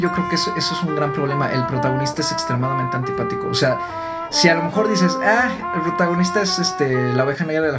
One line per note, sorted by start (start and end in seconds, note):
0.01 0.87 F4
0.87 1.29 G4
1.29 1.50 F4
1.50 1.72 E4
1.72 2.16 D4
2.16 2.60 E4
2.60 3.02 F4
3.02 3.67 G4
3.69 3.88 F4
3.88 4.31 E4
4.32 4.72 D4
4.72 5.59 C4
5.61 6.46 F4
6.46 6.89 F#4
6.93 7.35 G#4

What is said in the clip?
yo creo que eso, eso es un gran problema. El protagonista es extremadamente antipático. O sea, si a lo mejor dices, ah, el protagonista es este la oveja negra de la